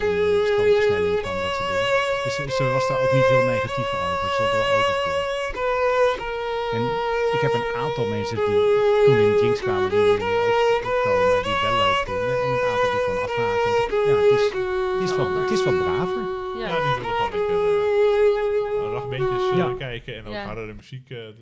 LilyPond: \new Staff \with { instrumentName = "violin" } { \time 4/4 \tempo 4 = 97 gis'2 cis''2 | c''2 cis''2~ | cis''4 b'4 ais'2~ | ais'4. gis'2 fis'8 |
gis'8 ais'4 b'4 cis''4 b'8~ | b'4. ais'4 gis'4 fis'8~ | fis'2. b'8 ais'8 | gis'2. fis'4 | }